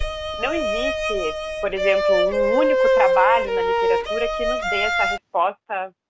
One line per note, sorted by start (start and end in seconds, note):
0.00 1.71 D#5
1.76 2.31 D5
2.31 3.46 C5
3.46 4.04 A#4
4.05 4.62 D#5
4.62 5.18 F5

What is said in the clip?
Não existe, por exemplo, um único trabalho na literatura que nos dê essa resposta